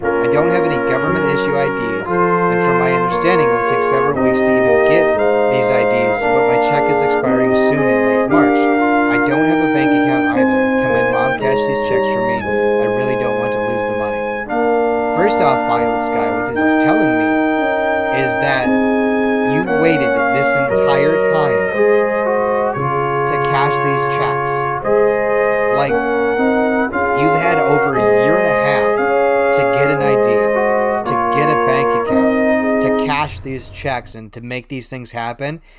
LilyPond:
<<
  \new Staff \with { instrumentName = "trumpet" } { \time 4/4 \tempo 4 = 58 ais'2 c''4 cis''4 | dis''4 f''2 dis''4 | f''4 g''4 gis''8. g''16 ais''4 | gis''2 f''2 |
g''2 gis''4 fis''8 f''8 | dis''2 cis''2 | dis''4 fis''4 f''4 dis''4 | f''4 dis''4 cis''4 dis''4 | }
  \new Staff \with { instrumentName = "horn" } { \time 4/4 f'4 ais'4 a'4 ais'8 gis'8 | g'4 c''4 ais'8 gis'8 g'8 c''8 | ais'2 c''4 cis''4 | c''2 ais'2~ |
ais'2 gis'4 cis''4~ | cis''4 c''4 gis'2 | c''4 ais'4 gis'8 ais'8 c''4 | cis''4 c''4 ais'4. gis'8 | }
  \new Staff \with { instrumentName = "trombone" } { \time 4/4 cis'2 f'2 | dis'2 d'4 dis'8 gis'8 | g'8 f'8 dis'2.~ | dis'2 d'2 |
dis'2. cis'4 | ais'4 gis'8 fis'8 f'2 | gis'4 cis'8 dis'8 f'8 fis'8 gis'4~ | gis'4. fis'8 f'4 dis'4 | }
  \new Staff \with { instrumentName = "tuba" } { \time 4/4 ais4 fis4 f4 ais4 | c'8 ais8 gis4 ais4 c'4 | d'4 dis'8 d'8 c'8 ais8 gis8 g8 | gis2 ais2 |
dis'4 cis'4 c'4 ais4 | fis4 gis4 cis2 | gis4 ais8 c'8 cis'4 gis4 | cis'4 gis4 ais4 c'4 | }
>>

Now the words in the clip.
I don't have any government issue IDs, and from my understanding, it would take several weeks to even get these IDs. But my check is expiring soon in late March. I don't have a bank account either. Can my mom cash these checks for me? I really don't want to lose the money. First off, Violet Sky, what this is telling me is that you waited this entire time to cash these checks. Like, you've had over a year and a half to get an ID, to get a bank account, to cash these checks and to make these things happen,